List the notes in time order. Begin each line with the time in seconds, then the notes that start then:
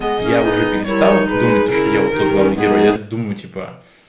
0.00 G#3 B3 G#4 D#5
0.19 A#3 C#4
0.41 B3 D#4
0.84 G3 E4 A#4 C#5
1.07 D#4
1.27 G#3 G#4 B4
1.68 C#3 E4 A#4
2.11 D#3 D#4 G4
2.35 C#4
2.54 G#2 B3 D#4 G#4